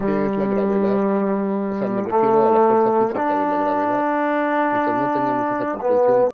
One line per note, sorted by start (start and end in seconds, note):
0.00 2.09 G3
2.09 3.14 A3
3.15 5.78 D4
5.81 6.31 B3